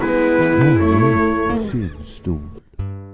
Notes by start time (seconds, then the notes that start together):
0.00 G#3 B3 E4 B4
0.78 A3 C#5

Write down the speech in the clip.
Var och en i sin stol.